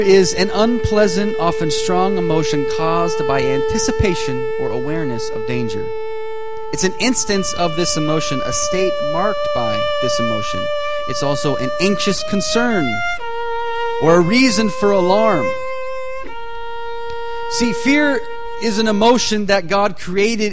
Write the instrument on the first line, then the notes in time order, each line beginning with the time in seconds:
violin
0.00 A4
7.33 D5
12.18 D#5
12.69 F5
13.18 A#4
14.21 C5
16.27 A#4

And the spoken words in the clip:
is an unpleasant, often strong emotion caused by anticipation or awareness of danger. It's an instance of this emotion, a state marked by this emotion. It's also an anxious concern or a reason for alarm. See, fear is an emotion that God created